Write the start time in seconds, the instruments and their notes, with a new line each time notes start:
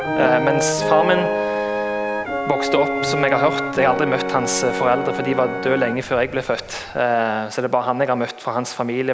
0.00 tuba D#3, trombone D#4, horn A#4, trumpet G5
0.77 tuba G#3, horn C5, trumpet G#5
2.25 tuba C#4, trombone C#4, horn G#4, trumpet F5
3.01 tuba C#3
3.73 tuba F#3, horn A#4, trumpet F#5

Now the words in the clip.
Uh, mens far min vokste opp, som jeg har hørt Jeg har aldri møtt hans eh, foreldre, for de var døde lenge før jeg ble født. Uh, så det er bare han jeg har møtt fra hans familie.